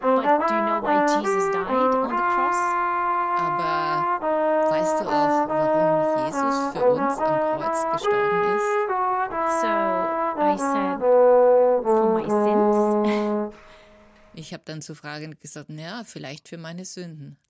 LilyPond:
\new Staff \with { instrumentName = "trombone" } { \time 4/4 \tempo 4 = 142 c'8 d'8 e'4 d'4 g'4 | c'4 f'2.~ | f'2 dis'2 | d'4 dis'2 cis'4 |
b8 cis'8 dis'4 e'4 gis'4~ | gis'4 fis'4 e'2~ | e'8 d'8 cis'4 b2 | a4 gis2. | }